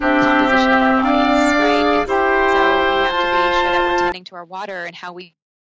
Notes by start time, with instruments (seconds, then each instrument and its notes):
0.00 bassoon C4, clarinet D4, oboe G4, flute E5
0.52 clarinet C4
1.02 bassoon D4, oboe D5, flute F5
1.57 clarinet G#4
2.06 bassoon E4, clarinet G4, oboe C5, flute G5
3.09 bassoon F4, clarinet F4, flute A5